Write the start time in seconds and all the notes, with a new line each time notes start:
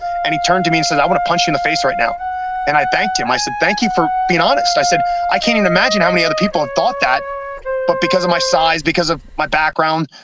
0.00 F5
2.18 F#5
3.24 G#5
3.79 F#5
4.34 F5
5.41 D#5
6.51 C#5
7.64 C5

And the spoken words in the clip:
and he turned to me and said, "I want to punch you in the face right now." And I thanked him. I said, "Thank you for being honest." I said, "I can't even imagine how many other people have thought that, but because of my size, because of my background,